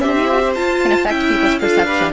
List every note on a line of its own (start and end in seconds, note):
0.00 0.55 C4
0.00 0.55 G4
0.00 1.07 C5
0.00 0.53 E5
0.54 1.07 F4
0.54 1.08 F4
0.54 1.07 A5
1.07 1.61 C#4
1.07 1.60 E4
1.07 1.59 E5
1.07 1.59 G5
1.59 2.12 D4
1.59 1.86 F4
1.59 1.85 A4
1.59 2.11 F5
1.85 2.12 G4
1.85 2.11 B4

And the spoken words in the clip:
in a meal can affect people's perception